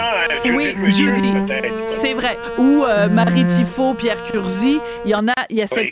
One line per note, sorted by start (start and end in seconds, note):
0.00 0.72 A#3
0.74 1.47 G3
1.47 2.21 A3
2.23 2.96 A#3
2.96 3.68 F3
3.68 5.16 A#3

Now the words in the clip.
oui, Judy. C'est vrai. Ou euh, Marie Tifo, Pierre Curzi, il y en a, il y a cette Oui.